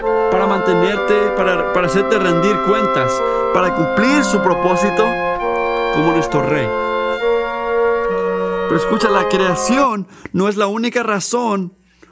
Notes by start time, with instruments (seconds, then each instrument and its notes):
0.00 bassoon A3, trombone A4, saxophone C5, oboe F5
0.92 bassoon B3, trombone G4, saxophone D5
1.81 bassoon C4, saxophone C5, oboe E5
3.17 bassoon A#3
3.60 bassoon G#3, trombone C4, oboe F5
4.07 bassoon G3
4.50 bassoon F3, trombone F4, oboe G#5
5.39 bassoon A#3, saxophone C#5, oboe G5
6.28 bassoon A3, saxophone C5, oboe F5
7.19 bassoon A#3, trombone A#4, saxophone C#5
8.08 bassoon F#3, oboe D#5
8.97 bassoon G#3, trombone G#4, saxophone C5
9.45 trombone F#4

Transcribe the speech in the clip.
para mantenerte, para, para hacerte rendir cuentas, para cumplir su propósito como nuestro rey. Pero escucha, la creación no es la única razón